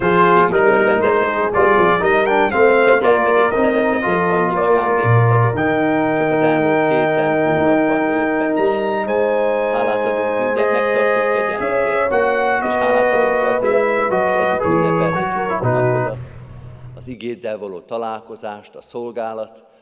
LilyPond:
<<
  \new Staff \with { instrumentName = "trumpet" } { \time 4/4 \tempo 4 = 119 c''4 ais'4 c''4 d''4 | dis''8 g''8 f''4 d''4 dis''4~ | dis''4 d''2 g''4~ | g''1~ |
g''4 ais''4 gis''2~ | gis''4 dis''2 e''4 | fis''4 dis''2 e''4 | dis''4 cis''2 b'4 | }
  \new Staff \with { instrumentName = "horn" } { \time 4/4 gis'4 ais'4. gis'4. | ais'4 c''4 ais'2 | a'4 ais'2.~ | ais'1~ |
ais'2 c''2~ | c''2. cis''4~ | cis''4 b'2.~ | b'2~ b'8 ais'8 fis'4 | }
  \new Staff \with { instrumentName = "trombone" } { \time 4/4 f'4 dis'2 f'4 | dis'8 d'8 c'4 f'4 dis'4 | f'2. dis'4~ | dis'1~ |
dis'1~ | dis'4 gis'2. | fis'2. e'4 | fis'4 gis'4 fis'8. e'16 dis'4 | }
  \new Staff \with { instrumentName = "tuba" } { \time 4/4 f4 g4 gis4 g8 f8 | g4 a4 ais4 c'4 | f4 ais4 ais,4 dis4~ | dis2. dis'4~ |
dis'4 g4 gis2~ | gis2. cis'4 | ais4 b4 ais4 gis4 | fis4 e4 fis4 b,4 | }
>>